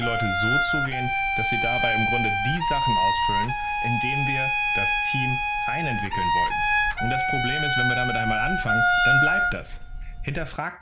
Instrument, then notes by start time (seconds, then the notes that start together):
oboe
0.00 F5
0.90 G5
2.60 A#5
3.47 G#5
6.10 A#5
6.50 G#5
6.96 F#5
8.67 F5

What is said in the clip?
Leute so zugehen, dass sie dabei im Grunde die Sachen ausfüllen, indem wir das Team reinentwickeln wollen. Und das Problem ist, wenn wir damit einmal anfangen, dann bleibt das. Hinterfrag